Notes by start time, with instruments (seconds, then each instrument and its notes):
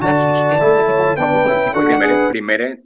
0.00 tuba D3, trombone F#4, horn D5, trumpet A5
0.60 tuba A3, trombone E4
0.85 horn C#5
1.15 tuba B3, trombone D4, horn B4, trumpet G5
1.44 tuba C#4, trombone E4
1.72 tuba D4, trombone F#4, horn A4, trumpet F#5
2.01 trombone G#4, horn B4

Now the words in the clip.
un asistente de un equipo muy famoso, del equipo de primero, primero,